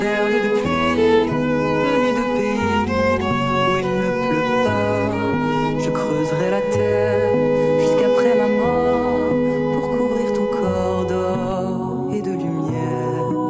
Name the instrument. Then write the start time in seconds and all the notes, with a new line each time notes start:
violin
0.00 G#4
0.64 C#5
0.96 A4
1.27 B4
2.54 A#4
2.87 C5
3.20 C#5
3.82 B4
5.12 A#4
5.74 B4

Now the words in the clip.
perles de pluie venues de pays où il ne pleut pas. Je creuserai la terre jusqu'après ma mort